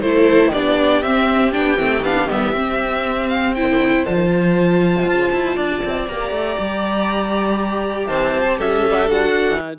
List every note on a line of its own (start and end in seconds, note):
0.00 0.51 A3
0.00 0.53 E4
0.00 0.51 A4
0.00 0.50 C5
0.51 1.03 B3
0.51 1.03 D4
0.51 3.55 G4
0.51 1.02 D5
1.02 1.53 C4
1.02 1.52 C4
1.02 1.52 E5
1.52 1.80 B3
1.52 1.77 D4
1.52 2.03 G5
1.78 2.02 A3
1.78 2.03 C4
2.02 2.27 B3
2.02 2.29 D4
2.02 2.29 F5
2.29 2.52 G3
2.29 2.54 B3
2.29 3.28 E5
2.52 4.03 C4
2.52 3.55 C4
3.28 3.53 F5
3.54 4.06 E4
3.54 5.55 C5
3.54 4.04 G5
4.05 5.05 F3
4.05 6.08 F4
4.05 6.07 A5
5.05 5.30 F4
5.32 5.56 E4
5.55 5.82 D4
5.55 8.07 D5
5.84 6.08 C4
6.07 6.30 A#3
6.07 9.08 G4
6.07 8.07 A#5
6.30 6.55 A3
6.58 8.09 G3
8.07 8.59 C4
8.07 8.58 C5
8.07 8.57 A5
8.58 9.06 C#4
8.58 9.58 A4
8.58 9.10 E5
9.06 9.57 D4
9.06 9.58 F#4
9.06 9.60 F#5